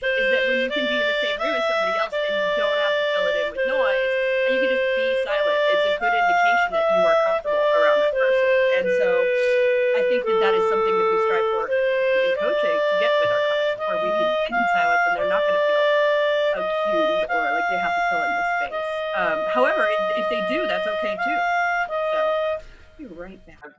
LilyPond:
\new Staff \with { instrumentName = "clarinet" } { \time 4/4 \tempo 4 = 85 c''4 d''4 e''4 d''4~ | d''4 c''2~ c''8 d''8~ | d''8 f''4 e''4 d''4 c''8~ | c''8 b'2 a'4.~ |
a'8 c''4 d''2 dis''8~ | dis''8 f''4 d''2 dis''8~ | dis''8 f''2 dis''4.~ | dis''2 f''4 dis''4 | }